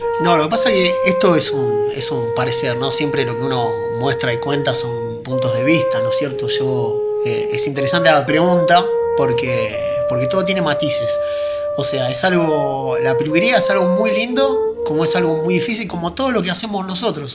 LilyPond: \new Staff \with { instrumentName = "horn" } { \time 4/4 \tempo 4 = 122 ais'4 c''2 gis'4 | ais'1~ | ais'2~ ais'8. c''4~ c''16~ | c''8. gis'2. cis''16~ |
cis''8. c''4 ais'4. c''8 d''16~ | d''1~ | d''4 dis''4 ais'4 c''4~ | c''4 a'4 ais'2 | }